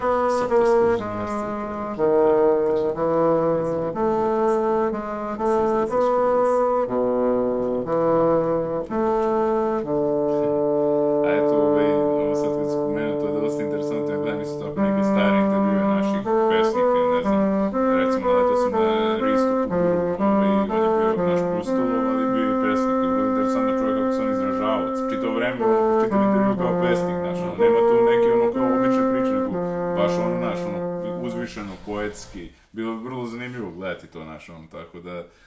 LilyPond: \new Staff \with { instrumentName = "bassoon" } { \time 4/4 \tempo 4 = 61 b8 ais8 gis4 dis4 e4 | a4 gis8 a8 b4 b,4 | e4 a4 d2~ | d2. g4~ |
g8 a8 b8 g8 c'8 b8 a8 c'8 | f8 g8 a8 f8 c'2~ | c'2 a8 g8 f4 | ais4 c'4 f2 | }